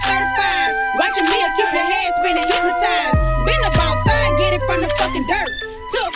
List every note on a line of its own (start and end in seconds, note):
0.00 2.03 G5
2.03 3.02 F5
3.02 4.04 D#5
4.07 4.58 D5
4.59 4.84 C5
4.85 4.96 D5
4.96 5.08 D#5